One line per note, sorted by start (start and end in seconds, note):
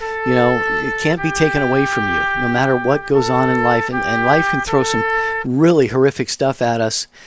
0.00 1.17 A4
1.17 3.11 G4
3.13 3.91 A4
3.91 4.66 G4
4.66 5.44 A4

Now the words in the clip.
you know, it can't be taken away from you, no matter what goes on in life, and, and life can throw some really horrific stuff at us,